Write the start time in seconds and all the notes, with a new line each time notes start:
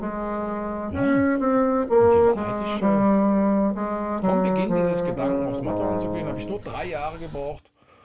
0.00 G#3
0.92 C#4
1.39 C4
1.89 A#3
2.34 G#3
2.80 G3
3.74 G#3
4.21 F#3
4.68 F3
5.14 C#3
5.63 G#2